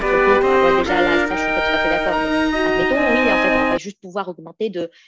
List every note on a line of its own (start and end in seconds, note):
0.00 0.41 B3
0.00 0.84 G4
0.00 0.42 B4
0.00 0.42 D5
0.41 0.83 C4
0.41 0.84 C5
0.41 0.84 D#5
0.85 1.27 D4
0.85 1.27 F4
0.85 2.51 A#4
0.85 1.27 F5
1.27 2.52 D#4
1.27 2.95 D#4
1.27 2.11 G5
2.11 2.95 A#5
2.51 2.93 F#4
2.51 3.77 D#5
2.93 3.78 C4
2.93 3.77 D#4
2.93 3.78 G#5